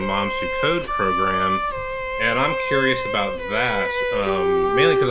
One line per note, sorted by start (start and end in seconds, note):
0.00 0.85 C5
0.87 1.71 D5
1.71 3.39 C5
3.39 4.23 B4
4.24 5.09 G4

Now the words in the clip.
Moms Who Code program and I'm curious about that, um, mainly because